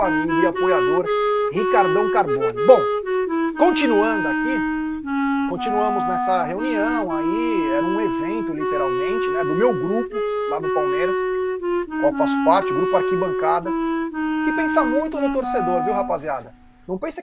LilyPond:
\new Staff \with { instrumentName = "clarinet" } { \time 4/4 \tempo 4 = 119 dis'8 e'8 fis'4 gis'4 fis'4~ | fis'8 gis'16 a'16 gis'4 fis'8 e'8 dis'4~ | dis'2 cis'4 b4~ | b4 dis'4 e'2~ |
e'4 fis'2. | gis'4 fis'2 f'8 dis'8 | cis'4 fis'2 e'4 | dis'2 cis'8 b4. | }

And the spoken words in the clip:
amigo e apoiador Ricardão Carbone. Bom, continuando aqui, continuamos nessa reunião aí, era um evento, literalmente, né, do meu grupo lá no Palmeiras, qual faço parte, o grupo Arquibancada, que pensa muito no torcedor, viu, rapaziada? Não pensa